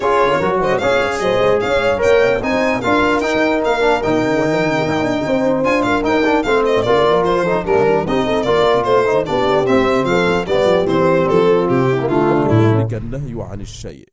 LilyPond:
<<
  \new Staff \with { instrumentName = "violin" } { \time 4/4 \tempo 4 = 149 cis''4. dis''8 f''4 dis''4 | f''4 g''4 gis''4 f''4 | g''4 f''4 g''2~ | g''2 gis''8 f''8 g''4 |
f''8 dis''8 d''4 c''4 ais'4 | dis''4 d''4 c''4 d''4 | e''4 f''4 d''4 c''4 | a'4 g'4 f'4 e'4 | }
  \new Staff \with { instrumentName = "horn" } { \time 4/4 gis'4 ais'8 c''8 cis''4 c''4 | cis''2 c''4 ais'4~ | ais'1~ | ais'4 c''4. ais'4. |
c''4 ais'4. a'8 ais'4 | g'8 a'8 ais'4 c''4 g'4~ | g'4 a'4 g'2~ | g'8 f'4 e'4 d'4 cis'8 | }
  \new Staff \with { instrumentName = "trombone" } { \time 4/4 f'4 fis'4 gis'2~ | gis'4 ais'4 dis'4 f'4 | dis'4. d'8 dis'2~ | dis'2 f'4 dis'8 d'8 |
c'4 f'4. dis'8 d'4 | dis'4 f'4. dis'8 d'4 | c'2 b4 c'4~ | c'4.~ c'16 ais16 a2 | }
  \new Staff \with { instrumentName = "tuba" } { \time 4/4 cis'4 fis4 cis'4 fis8 gis8 | cis'4 ais4 c'4 d'4 | dis'4 ais4 dis2 | dis'8 d'8 c'4 d'4 dis'4 |
a4 ais4 f4 g4 | c'4 ais4 a4 b4 | c'4 f4 g8 f8 e4 | f4 c4 d4 a,4 | }
>>